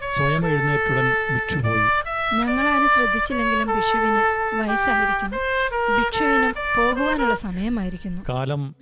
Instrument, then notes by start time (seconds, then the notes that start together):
oboe
0.00 C#5
0.41 A4
1.63 D5
2.05 E5
2.46 D5
3.30 C#5
3.66 A4
4.66 G4
5.31 C5
5.71 A#4
6.12 A4
6.55 D5
6.95 C5
7.17 A#4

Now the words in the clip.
സ്വയം എഴുന്നേറ്റുടൻ ഭിക്ഷു പോയി ഞങ്ങളാരും ശ്രദ്ധിച്ചില്ലെങ്കിലും ഭിക്ഷുവിന് വയസ്സായിരിക്കുന്നു. ഭിക്ഷുവിനും പോകുവാനുള്ള സമയമായിരിക്കുന്നു. കാലം